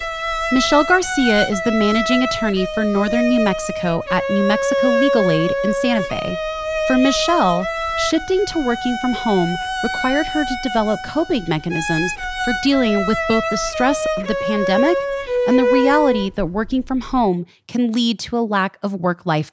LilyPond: \new Staff \with { instrumentName = "violin" } { \time 4/4 \tempo 4 = 118 e''2 fis''4 e''4~ | e''4 dis''2. | cis''1 | dis''2. e''4 |
fis''1~ | fis''2. gis''4 | fis''4 e''2 dis''4 | cis''2 b'2 | }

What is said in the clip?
Michelle Garcia is the managing attorney for Northern New Mexico at New Mexico Legal Aid in Santa Fe. For Michelle, shifting to working from home required her to develop coping mechanisms for dealing with both the stress of the pandemic and the reality that working from home can lead to a lack of work life